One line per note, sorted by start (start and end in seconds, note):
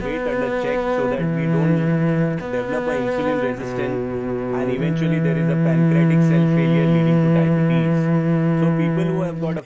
0.00 1.17 B3
1.17 2.37 E3
2.40 3.58 B3
3.58 4.77 B2
4.77 9.57 E3